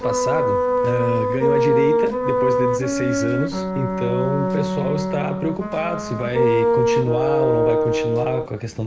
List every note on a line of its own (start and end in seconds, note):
0.00 1.39 B3
1.39 2.10 A#3
2.10 2.79 B3
2.79 3.50 C#4
3.51 5.59 F#3
5.59 6.29 G#3
6.33 7.04 A#3
7.04 8.45 D#3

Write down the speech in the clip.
passado, uh, ganhou a direita depois de 16 anos. Então o pessoal está preocupado se vai continuar ou não vai continuar com a questão